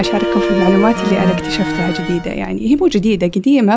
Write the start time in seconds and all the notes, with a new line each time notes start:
0.00 A#3 F4 A#4 D5
0.91 F#3 A#3 D#5
1.15 F3
1.38 D#3 D#4 F#5